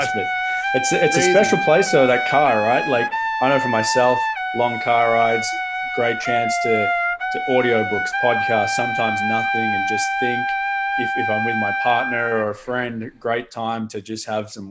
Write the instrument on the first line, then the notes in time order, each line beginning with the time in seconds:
trumpet
0.00 F#5
0.62 G5
1.86 F#5
2.46 G#5
3.11 A5
4.36 F#5
6.24 F5
7.19 F#5
8.12 G5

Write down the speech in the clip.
else. But it's it's Crazy. a special place though that car, right? Like I know for myself, long car rides, great chance to to audio books, podcasts, sometimes nothing, and just think. If if I'm with my partner or a friend, great time to just have some